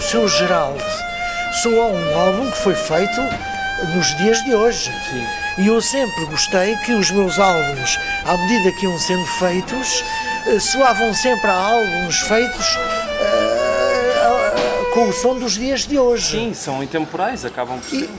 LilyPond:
\new Staff \with { instrumentName = "violin" } { \time 4/4 \tempo 4 = 124 d''4. dis''8 f''2 | d''4 dis''4 f''4 g''4~ | g''2 gis''2 | ais''4 gis''2 f''4 |
g''4 a''4 ais''2 | a''2 g''4 a''4 | g''4 fis''4 e''4 d''4 | cis''4 d''8 cis''8 b'2 | }